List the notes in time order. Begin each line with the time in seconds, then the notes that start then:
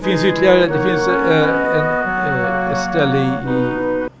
0.00 G#3 D#4 G#4 B4
0.32 E4
0.65 A#3 D#4 F#4 C#5
1.03 C#4
1.37 B3 D#5
1.69 B3
2.04 F#3 C#5
2.39 A#3
3.42 B2 D#4 B4